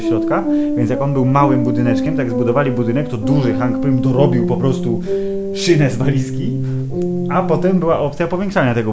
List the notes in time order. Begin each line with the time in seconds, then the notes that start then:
0.00 E4
0.42 D4
0.91 C#4
1.39 D4
1.83 C4
2.28 B3
3.22 C4
4.14 F3
5.05 G3
5.98 C3
6.92 F3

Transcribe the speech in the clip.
środka, więc jak on był małym budyneczkiem, tak zbudowali budynek, to duży Hank Pym dorobił po prostu szynę z walizki, a potem była opcja powiększania tego